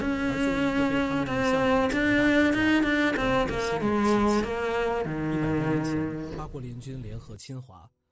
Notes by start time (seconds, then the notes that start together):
0.00 C#4
1.26 C4
1.92 D4
2.53 D#4
2.83 D4
3.16 C4
3.49 A#3
3.80 G#3
4.43 A#3
5.05 D#3